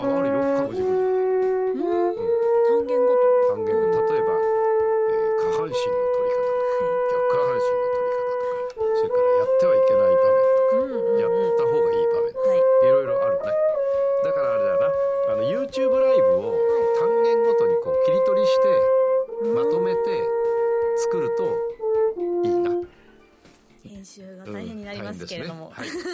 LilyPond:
\new Staff \with { instrumentName = "horn" } { \time 4/4 \tempo 4 = 84 cis'4 fis'4. f'8 ais'4 | b'4 a'2. | b'1~ | b'16 a'8 b'8 c''2 ais'8.~ |
ais'4~ ais'16 c''4 cis''8 dis''8 cis''8.~ | cis''2 c''4 ais'4~ | ais'4 c''2 ais'4~ | ais'2~ ais'8 a'8 f'4 | }